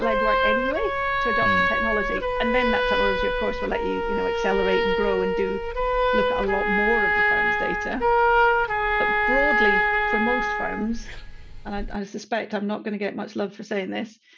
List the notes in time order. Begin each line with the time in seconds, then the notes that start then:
0.00 C5
0.74 C#5
2.21 B4
3.71 A#4
5.74 B4
6.46 G#4
8.00 A#4
8.68 G#4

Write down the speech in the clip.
legwork anyway to adopt mm. technology. And then that technology, of course, will let you, you know, accelerate and grow and do look at a lot more of the firm's data. But broadly, for most firms, and I, I suspect I'm not going to get much love for saying this,